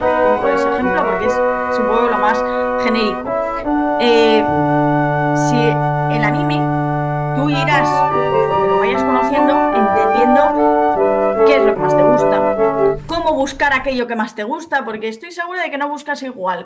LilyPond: <<
  \new Staff \with { instrumentName = "flute" } { \time 4/4 \tempo 4 = 148 fis''2~ fis''8 e''8 dis''4~ | dis''1 | e''4 fis''2.~ | fis''1~ |
fis''2~ fis''8 g''8 a''4 | ais''2 a''2 | g''2 fis''4 e''4~ | e''4 d''4 e''2 | }
  \new Staff \with { instrumentName = "saxophone" } { \time 4/4 b'4 cis''4 b'8 ais'8 b'4~ | b'1 | a'1~ | a'1~ |
a'2. d''4~ | d''8 c''8 d''4 e''4 d''4~ | d''2 a'4 b'4 | a'8 g'8 fis'4 b'4 a'8 g'8 | }
  \new Staff \with { instrumentName = "trombone" } { \time 4/4 dis'4 cis'4 fis'2~ | fis'1 | e'4 d'2.~ | d'1~ |
d'2~ d'8 e'8 fis'4 | g'2. fis'4 | e'4 d'2. | cis'4 d'2 cis'4 | }
  \new Staff \with { instrumentName = "tuba" } { \time 4/4 b4 ais4 fis4 b4~ | b1 | cis'4 d'2 d4~ | d1~ |
d2. d'8 cis'8 | b8 a8 g4 c'4 d'4 | g8 a8 b8 cis'8 d'4 g4 | a4 d4 g4 a4 | }
>>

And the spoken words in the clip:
Pues pongo ese ejemplo porque es, supongo, lo más genérico. Eh, si el anime, tú irás, conforme lo vayas conociendo, entendiendo qué es lo que más te gusta, cómo buscar aquello que más te gusta, porque estoy segura de que no buscas igual.